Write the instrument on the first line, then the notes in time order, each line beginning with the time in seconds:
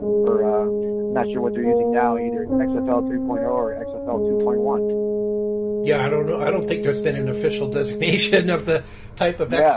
tuba
0.00 G#3
1.63 A#3
2.48 C4
3.30 C#4
4.11 G#3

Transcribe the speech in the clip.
for uh, I'm not sure what they're using now, either XFL 3.0 or XFL 2.1. Yeah, I don't know. I don't think there's been an official designation of the type of Yeah.